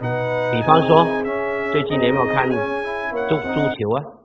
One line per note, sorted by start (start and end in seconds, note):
0.00 0.63 B2
0.00 1.25 D#4
0.00 0.63 B4
0.00 0.61 F#5
0.61 1.26 C4
0.61 3.10 G#4
0.61 1.23 G#5
1.24 1.88 C#4
1.24 1.89 C#4
1.24 1.86 E5
1.89 2.50 C4
1.89 2.52 D#4
1.89 2.50 D#5
2.50 3.11 C#4
2.50 2.83 C#4
2.50 3.13 G#5
2.83 3.46 E4
3.10 3.42 A#3
3.10 3.42 C#5
3.10 3.74 F#5
3.43 3.74 C4
3.43 3.74 D#4
3.43 3.74 D#5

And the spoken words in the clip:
比方说，最近你有没有看足足球啊？